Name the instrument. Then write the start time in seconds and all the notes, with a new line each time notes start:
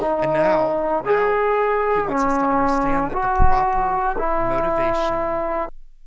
trombone
0.00 D#4
1.05 G#4
2.08 C#4
3.13 F#4
4.18 E4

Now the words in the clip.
And now, now he wants us to understand that the proper motivation